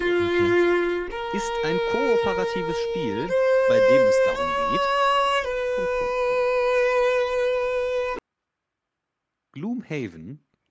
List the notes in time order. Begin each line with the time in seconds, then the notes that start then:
0.00 F4
1.11 A#4
3.28 C5
4.35 C#5
5.44 B4